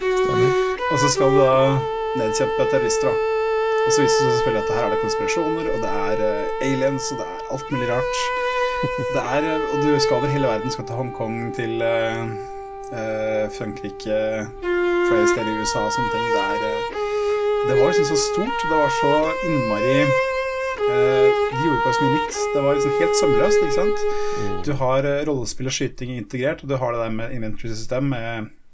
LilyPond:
\new Staff \with { instrumentName = "violin" } { \time 4/4 \tempo 4 = 78 fis'4 b'8 g'8 a'2~ | a'1~ | a'2 b'2 | a'2 g'2~ |
g'2. f'4 | ais'2 gis'2 | ais'4 c''2 gis'4 | ais'4 gis'2. | }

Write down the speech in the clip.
Stemmer. og så skal du da nedkjempe terrorister, da. Og så viser det seg selvfølgelig at her er det konspirasjoner, og det er uh, aliens, og det er alt mulig rart. Det er, uh, og du skal over hele verden. Skal til Hongkong, til uh, Frankrike, flere steder i USA og sånne ting. Det er Det var liksom så stort. Det var så innmari Eh, de gjorde bare så mye nytt. Det var liksom helt sømløst. ikke sant? Mm. Du har uh, rollespill og skyting integrert, og du har det der med inventory-system, med